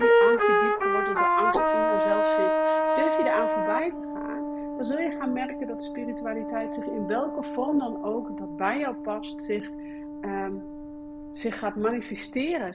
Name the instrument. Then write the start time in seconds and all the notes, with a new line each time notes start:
trombone
0.00 A#4
0.38 G#4
0.80 G4
1.16 F4
1.56 D#4
3.84 D4